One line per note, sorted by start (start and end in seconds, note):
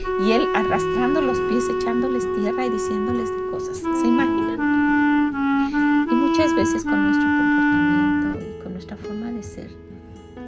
0.01 3.81 F#4
3.81 4.56 E4
4.56 5.31 D4
5.31 5.69 C#4
5.70 6.06 D4
6.06 6.81 E4
6.83 8.35 D4